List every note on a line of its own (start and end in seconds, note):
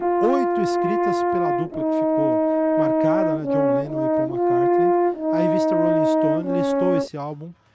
0.00 1.69 F4
1.71 3.42 D#4
3.42 3.85 C#4
3.87 4.28 D#4
4.28 5.14 F4
5.14 6.41 D#4
6.41 7.06 C#4